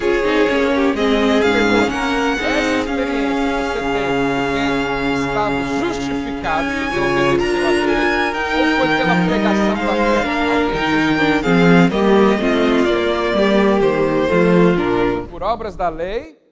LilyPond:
<<
  \new Staff \with { instrumentName = "violin" } { \time 4/4 \tempo 4 = 126 cis''2 dis''4 f''4 | fis''2 f''2~ | f''1~ | f''4. gis''2 ais''8~ |
ais''8 gis''4 g''2 dis''8~ | dis''8 f''2 g''4. | f''4 dis''2 d''4~ | d''4 c''2 ais'4 | }
  \new Staff \with { instrumentName = "violin" } { \time 4/4 gis'4. g'8 gis'2 | ais'4 gis'2.~ | gis'1~ | gis'2~ gis'8 cis''4 ais'8~ |
ais'1~ | ais'8 c''4 ais'2~ ais'8 | gis'4 g'4 f'2 | g'2 f'2 | }
  \new Staff \with { instrumentName = "viola" } { \time 4/4 f'8 dis'8 cis'4 c'4 cis'4~ | cis'4 dis'4 cis'2~ | cis'1~ | cis'2 dis'8 f'4.~ |
f'4. dis'2~ dis'8~ | dis'4. d'4 dis'4 d'8 | c'4 ais4 c'4 ais4~ | ais2 a4 d'4 | }
  \new Staff \with { instrumentName = "cello" } { \time 4/4 cis'8 c'8 ais4 gis4 gis,4 | ais4 c'4 cis'2 | cis1~ | cis4. cis'4 cis4 d'8~ |
d'4. dis'4 dis8 f8 g8~ | g8 gis4 ais4 dis4. | f4 g4 a4 ais4 | g4 dis4 f4 ais,4 | }
>>